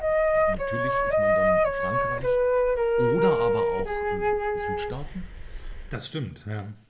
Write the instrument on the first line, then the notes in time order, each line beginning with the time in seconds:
flute
0.00 D#5
0.58 C#5
1.11 D#5
1.64 C#5
2.22 B4
2.76 A#4
3.85 G#4